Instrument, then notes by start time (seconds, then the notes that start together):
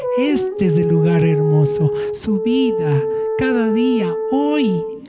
horn
0.00 B4
0.27 F#4
0.51 G#4
2.24 A4